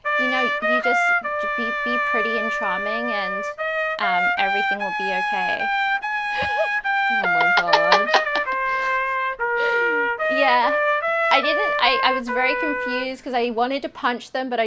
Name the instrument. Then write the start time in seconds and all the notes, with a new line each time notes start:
trumpet
0.04 D5
0.61 D#5
0.83 F5
1.23 D5
3.57 D#5
4.01 F5
4.37 G5
4.79 G#5
5.59 G5
6.01 G#5
6.83 G5
7.24 F5
7.66 D5
8.06 D#5
8.24 D5
8.46 C5
9.39 A#4
10.18 D#5
10.62 D5
11.01 E5
11.42 D5
11.83 C5
12.27 B4